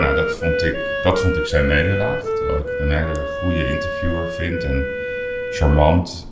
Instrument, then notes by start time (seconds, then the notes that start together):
clarinet
0.00 A#4
0.40 B4
0.73 C#5
1.12 A#4
1.50 B4
2.23 A4
2.63 B4
3.00 C#5
4.49 B4